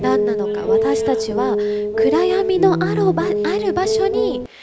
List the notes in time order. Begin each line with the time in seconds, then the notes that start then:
0.00 G#3
0.64 A3
1.29 G#3
1.93 A3
2.55 E3
3.17 G#3
3.83 A3
4.12 B3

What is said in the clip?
何なのか私たちは暗闇のある場所に